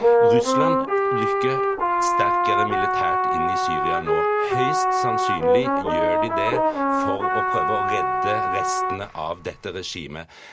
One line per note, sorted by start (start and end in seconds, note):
0.00 0.43 A#3
0.43 0.87 C4
0.87 1.77 G4
1.79 2.69 F4
2.69 4.05 F#4
4.05 4.49 G#4
4.49 5.40 F#4
5.40 5.62 B3
5.62 5.84 C#4
5.86 6.28 D#4
6.28 6.51 E4
6.54 6.74 D#4
6.74 7.19 C#4
7.20 9.01 F#4